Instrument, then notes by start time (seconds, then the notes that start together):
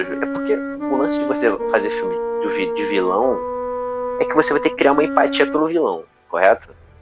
bassoon
0.00 C#4
0.78 D4
1.57 A#3
3.19 B3
4.77 C#4